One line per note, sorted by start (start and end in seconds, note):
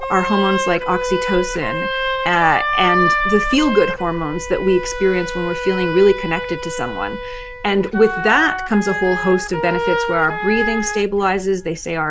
0.00 0.79 C5
0.79 1.58 B4
1.60 2.39 C5
2.39 3.57 D5
3.57 3.96 C5
3.98 7.92 B4
7.92 8.70 F#4
8.70 9.49 G#4
9.52 10.27 A#4
10.27 11.06 G#4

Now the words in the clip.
are hormones like oxytocin uh, and the feel good hormones that we experience when we're feeling really connected to someone. And with that comes a whole host of benefits where our breathing stabilizes. They say our